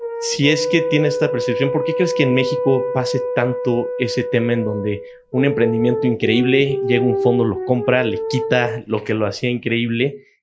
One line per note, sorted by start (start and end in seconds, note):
0.00 0.42 A#4
0.42 5.27 B4
5.32 6.20 A4
6.20 6.64 F#4
6.65 7.52 G4
7.52 7.74 F#4
7.74 7.96 G#4
7.96 8.84 A4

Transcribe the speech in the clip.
si es que tienes esta percepción, por qué crees que en México pase tanto ese tema en donde un emprendimiento increíble, llega un fondo, lo compra, le quita lo que lo hacía increíble